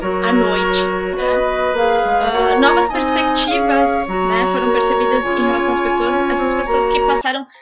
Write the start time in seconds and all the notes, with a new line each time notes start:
0.00 F#3 F#4 A#4 C#5
1.16 B3 B4 D#5
1.73 A#3 G#4 F5
2.04 G#3
2.30 A#3 F#4 C#5 F#5
2.57 F4 A#5
2.88 C4 D#4 D#5 G#5
3.47 C#4 G#4 C#5 F5
4.07 F#3 F#4 A#5
4.63 A#3
5.22 C#3 F4 G#5
6.07 C#4
6.37 C4
6.65 A#3 F#4 A#5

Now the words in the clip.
à noite, né? Uh, novas perspectivas né, foram percebidas em relação às pessoas. Essas pessoas que passaram